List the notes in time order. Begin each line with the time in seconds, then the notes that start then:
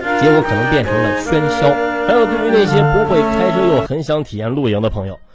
0.00 D4 F4 A#4 F5
0.41 D#4 G5
0.63 D4
0.83 G#3 D#4 C5 G#5
1.24 A#3 D4 A#4 F5
2.26 A3
2.46 G3 G5
2.65 D3 A4 F5
3.05 A3 C#4 E5